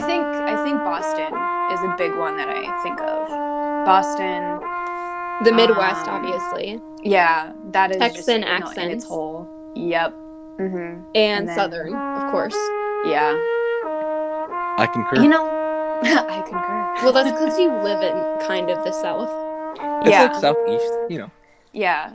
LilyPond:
\new Staff \with { instrumentName = "trombone" } { \time 4/4 \tempo 4 = 91 d'4. dis'8 f'4 g'4 | f'8 dis'8 d'2 f'4~ | f'2 dis'2~ | dis'1~ |
dis'2 cis'4 gis'4 | ais'4 dis'4 f'4 dis'4~ | dis'4 f'4 dis'2~ | dis'2 d'4 ais4 | }